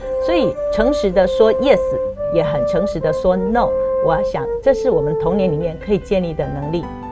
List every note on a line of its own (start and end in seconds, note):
0.00 0.54 C5
0.54 1.09 D5
1.10 2.15 C5
2.15 2.97 D5
2.99 3.26 C5
3.29 3.53 A#4
3.53 4.35 C5
4.35 4.62 A#4
4.62 5.71 A4